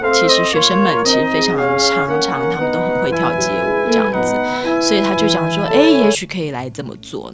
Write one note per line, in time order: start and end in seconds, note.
0.00 0.51 A3
0.00 0.54 C4
0.00 0.51 C5
0.00 0.28 F5
0.28 0.53 D#5
0.51 1.03 A#3
0.51 1.06 F4
0.51 1.04 C#5
0.57 1.30 A#4
1.04 1.54 C4
1.04 1.56 D#4
1.04 1.56 D#5
1.30 2.07 G#4
1.54 2.05 C#4
1.54 2.59 C#4
1.54 2.08 F5
2.08 2.58 A#3
2.08 2.57 A#4
2.08 3.11 F#5
2.57 3.09 B3
2.57 3.10 D#4
2.57 5.65 B4
3.09 3.35 E3
3.09 4.12 E4
3.09 4.13 G#5
3.36 3.62 F#3
3.62 3.85 G#3
3.85 4.11 A3
4.12 4.64 B3
4.12 4.63 D#4
4.12 4.64 F#5
4.64 5.15 E4
4.64 6.15 E4
4.64 5.65 G#5
5.16 5.67 E3
5.65 6.15 A3
5.65 6.15 C#5
5.65 5.91 A5
5.92 6.15 G#5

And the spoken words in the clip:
其实学生们其实非常常常，他们都很会跳街舞这样子，嗯、所以他就讲说，哎，也许可以来这么做。